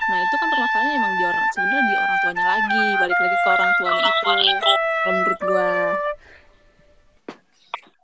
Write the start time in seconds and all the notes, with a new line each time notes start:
0.00 A5
1.55 G5
2.35 A5
2.68 G5
3.09 F5
3.84 E5
4.23 F5
4.46 G5
4.61 E5
5.41 D5